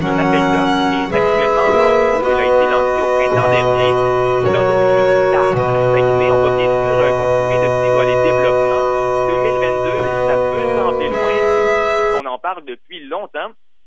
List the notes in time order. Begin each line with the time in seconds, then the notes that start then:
0.00 F#3 C#4 A#4 F#5
1.09 G#3 G#4 B4 E5
1.71 A#3
2.20 B3 F#4 D#5
3.34 B2
4.44 F#3 A#4 C#5
5.53 B2 B4 D#5
10.01 B3
10.56 A#3
11.10 G#3 G#4 E5